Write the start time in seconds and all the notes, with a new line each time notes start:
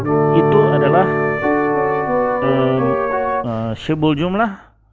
0.00 D3 A3 F#4 D5
1.40 D4 F#4 A4
1.73 C#4
2.06 B3 B4
2.41 G4
2.76 A#3 C#5
3.11 F#4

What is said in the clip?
itu adalah um, uh, syibul jumlah